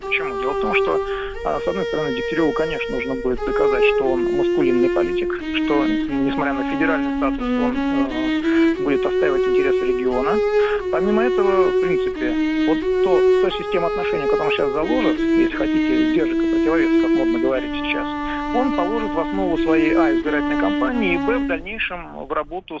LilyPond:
\new Staff \with { instrumentName = "viola" } { \time 4/4 \tempo 4 = 89 g'2 ais'2~ | ais'4 gis'4 f'2 | dis'4 cis'2 b8 cis'8 | dis'8 e'8 fis'2 gis'4 |
fis'2 dis'4 fis'4 | gis'2 dis'8 e'8 dis'4 | e'2 d'2~ | d'4 e'4 d'4 cis'4 | }